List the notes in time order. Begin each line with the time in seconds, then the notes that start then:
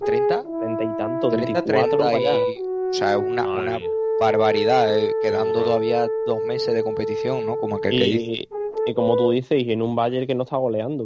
0.01 G#4
0.44 E4
1.70 A4
2.13 B4
2.55 F#4
3.81 A4
8.51 G#4
8.73 A4
8.95 B4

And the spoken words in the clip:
¿30? 30 y tanto, 30, 30 y, O sea, una, una barbaridad, eh, quedando todavía dos meses de competición, ¿no? Como aquel y, que dice. Y como tú dices, y en un Bayern que no está goleando.